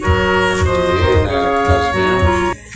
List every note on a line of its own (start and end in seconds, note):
0.00 0.67 F#3
0.00 1.25 F#4
0.00 0.64 A#4
0.00 0.64 C#5
0.64 0.99 F3
0.64 1.28 C5
0.64 1.28 D#5
1.00 1.26 D#3
1.25 1.89 C#3
1.25 1.89 G#4
1.25 2.53 C#5
1.32 1.92 F5
1.92 2.53 F#3
1.92 2.22 F#4
1.92 2.53 A#5
2.22 2.53 F4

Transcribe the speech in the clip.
a gente vê, né? Que nós vemos,